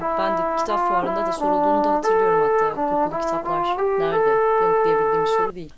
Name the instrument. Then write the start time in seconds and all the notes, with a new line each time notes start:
trombone
0.00 E4
0.68 F4
1.04 E4
1.38 D4
2.03 A4
2.75 D4
3.10 E4
3.44 F4
3.77 G4
4.12 A4